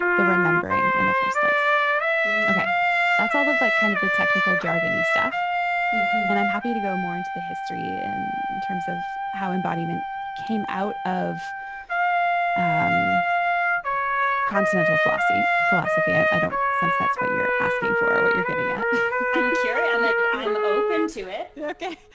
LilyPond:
\new Staff \with { instrumentName = "trumpet" } { \time 4/4 \tempo 4 = 91 f'4 c''4 d''4 e''4 | f''4 e''4 d''4 e''4 | f''2 g''2~ | g''1~ |
g''2 f''2~ | f''4 cis''4 dis''4 f''4 | dis''4 cis''4 b'4 ais'4 | b'8 ais'8 b'4 ais'4 gis'4 | }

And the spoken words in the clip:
the remembering in the first place. Mm-hmm. Okay, that's all of like kind of the technical jargony stuff. Mm-hmm. And I'm happy to go more into the history in, in terms of how embodiment came out of um, continental philosophy. Philosophy. I, I, don't sense that's what you're asking for or what you're getting at. I'm curious. I'm like, I'm open to it. Okay.